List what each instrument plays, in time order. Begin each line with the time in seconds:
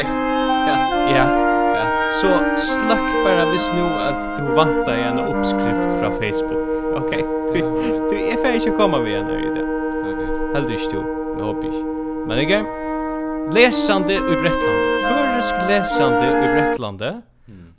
0.00 bassoon C4, clarinet D#4, oboe C5, flute G#5
0.47 flute G5
0.87 bassoon D4, clarinet F4, flute F5
1.34 oboe A#4
1.77 bassoon D#4, clarinet D#4, flute G5
2.21 bassoon D4
2.67 bassoon C4, oboe C5
3.11 bassoon A#3
3.54 bassoon G#3, flute F5
4.40 bassoon A#3, clarinet D4, oboe A#4
4.84 bassoon G#3, clarinet C4
5.30 bassoon G3, clarinet D4
5.74 bassoon F3
6.17 bassoon D#3, clarinet D#4, flute G5
12.35 bassoon D#4
13.69 bassoon D4
14.14 bassoon C4, oboe C5
14.59 bassoon A#3
15.00 bassoon G#3, flute F5
15.89 bassoon A#3, clarinet D4, oboe A#4
16.31 oboe G#4